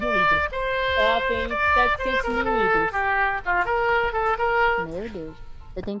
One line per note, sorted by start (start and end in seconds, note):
0.00 0.48 D5
0.51 1.48 C5
1.49 1.98 D5
1.98 2.23 C5
2.23 2.44 A#4
2.44 2.92 A4
2.92 3.40 G4
3.45 3.64 F4
3.64 4.12 A#4
4.12 4.37 A4
4.38 4.87 A#4